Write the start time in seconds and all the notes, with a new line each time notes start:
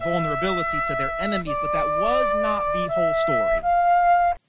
0.00 E5
1.46 D5
2.88 E5
3.61 F5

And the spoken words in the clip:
vulnerability to their enemies, but that was not the whole story.